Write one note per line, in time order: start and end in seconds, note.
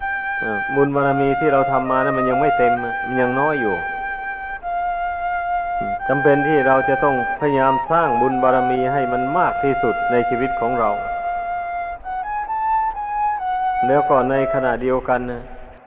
0.00 0.89 G5
0.93 1.84 F5
1.84 2.30 D#5
2.30 2.76 F5
2.76 4.60 G5
4.61 5.98 F5
5.98 7.37 G5
7.38 7.85 A#5
7.85 8.30 G#5
8.30 8.76 F#5
8.76 11.99 F5
12.02 12.23 F#5
12.23 12.46 G#5
12.46 12.93 A5
12.93 13.38 G#5
13.38 14.30 F#5
14.31 14.78 E5